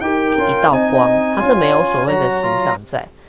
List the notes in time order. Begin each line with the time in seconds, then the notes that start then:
0.00 D#4 G4 A#4 G5
0.37 C#4 F4
0.70 C4 D#4 D#5 G#5
1.39 C#4 F4 C#5
2.07 F#3 F#4 A#5
2.43 F4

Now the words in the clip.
一道光，它是没有所谓的形象在。